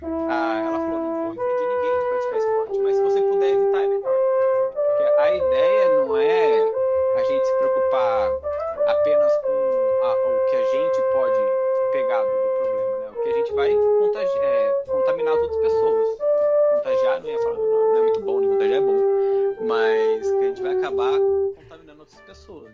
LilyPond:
\new Staff \with { instrumentName = "horn" } { \time 4/4 \tempo 4 = 89 e'2 b'4. a'8 | g'2 c''4 d''4 | c''4 a'4 c''2~ | c''8 d''16 e''16 d''4 c''2~ |
c''2.~ c''8 ais'8 | gis'4 cis''4 c''8 ais'8 a'4 | d''4 c''8 ais'8 a'4 g'4~ | g'4 a'4 g'8 fis'8 g'4 | }